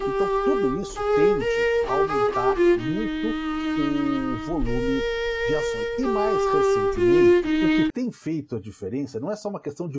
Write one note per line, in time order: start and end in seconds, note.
0.00 0.90 G4
0.96 1.40 G#4
1.40 1.87 A#4
1.88 2.08 G4
2.08 2.32 G#4
2.33 2.56 G4
2.56 2.78 F4
2.78 4.64 D#4
4.66 6.03 A#4
6.03 6.96 G4
6.96 7.43 F4
7.43 7.89 D#4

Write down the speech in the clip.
Então tudo isso tende a aumentar muito o volume de ações. E mais recentemente, o que tem feito a diferença não é só uma questão de